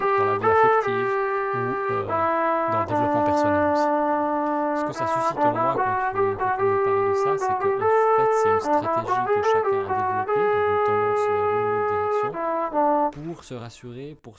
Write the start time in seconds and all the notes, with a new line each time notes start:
0.00 G4
0.42 A4
0.82 G4
2.08 E4
2.88 D4
4.94 E4
5.36 D4
5.54 E4
5.77 F#4
6.14 G4
6.39 F#4
6.58 G4
7.40 F#4
7.60 G4
7.80 A4
8.63 D4
8.83 E4
9.07 F#4
9.26 G#4
9.43 A4
9.64 G4
9.88 F#4
10.27 G#4
12.33 E4
12.72 D4